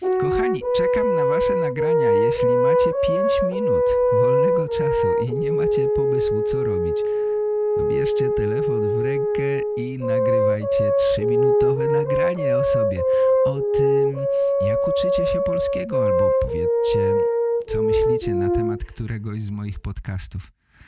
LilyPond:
\new Staff \with { instrumentName = "horn" } { \time 4/4 \tempo 4 = 102 fis'4 b'2 ais'4 | b'4 cis''4 b'2 | ais'4 gis'2.~ | gis'1~ |
gis'4 c''4 cis''4 gis'4 | ais'8 c''8 cis''4 c''4 gis'4 | cis''2. c''4 | ais'2 a'4 f'4 | }